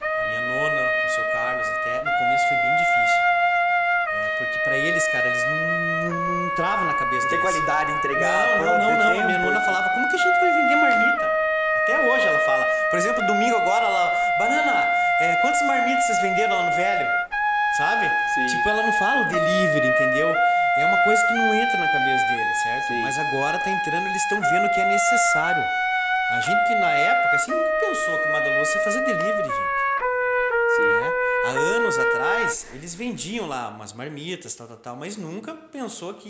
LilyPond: \new Staff \with { instrumentName = "trumpet" } { \time 4/4 \tempo 4 = 59 dis''2 f''2 | dis''2 cis''2 | dis''8 f''8 fis''4 f''4 dis''4~ | dis''4 f''2.~ |
f''4 gis''2 dis''4 | f''4 g''4 gis''2 | f''4 fis''4 f''4 dis''4~ | dis''4 cis''8 b'8 ais'8 b'8 ais'4 | }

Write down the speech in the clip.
a minha nona, o seu Carlos, até no começo foi bem difícil. É, porque pra eles, cara, eles não, não, não entravam na cabeça Ter deles. qualidade, entregar, Não, pô, não, não, não. A minha tempo. nona falava, como que a gente vai vender marmita? Até hoje ela fala. Por exemplo, domingo agora, ela. Banana, é, quantas marmitas vocês venderam lá no velho? Sabe? Sim. Tipo, ela não fala o delivery, entendeu? É uma coisa que não entra na cabeça dele, certo? Sim. Mas agora tá entrando, eles estão vendo que é necessário. A gente, na época, assim, nunca pensou que o Madaluz ia fazer delivery, gente. Sim. né? Há anos atrás, eles vendiam lá umas marmitas, tal, tal, tal, mas nunca pensou que